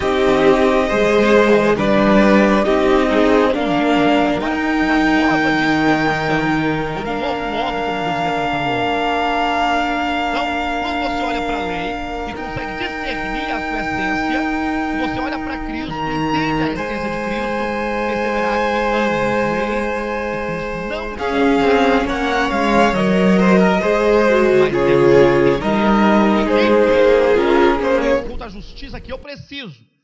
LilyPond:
<<
  \new Staff \with { instrumentName = "violin" } { \time 4/4 \tempo 4 = 68 dis''2 d''4 dis''4 | f''4 g''2. | f''1~ | f''2 g''2~ |
g''2 ais''4 gis''4~ | gis''1 | f''4 fis''8 f''8 dis''2 | cis''4 dis''4 c''4 ais'8 c''16 cis''16 | }
  \new Staff \with { instrumentName = "violin" } { \time 4/4 g'4 c''4 b'4 g'8 dis'8 | ais'1~ | ais'1~ | ais'1~ |
ais'2. c''4~ | c''1 | gis'4 cis''4. c''16 ais'16 c''4 | gis'4 ais'4 gis'2 | }
  \new Staff \with { instrumentName = "viola" } { \time 4/4 dis'4 gis'4 d'4 dis'8 gis'8 | d'4 dis'2. | d'1~ | d'2 dis'2~ |
dis'1~ | dis'1 | cis'2 ais'4 gis'8 fis'8 | f'4 dis'2 f'8 cis'8 | }
  \new Staff \with { instrumentName = "cello" } { \time 4/4 c'4 gis4 g4 c'4 | ais4 dis'4 dis2 | ais1~ | ais2 dis'2~ |
dis'2 dis4 gis4~ | gis1 | cis'8 c'8 ais8 gis8 fis4 gis4 | cis4 g4 gis8 ais8 cis'8 ais8 | }
>>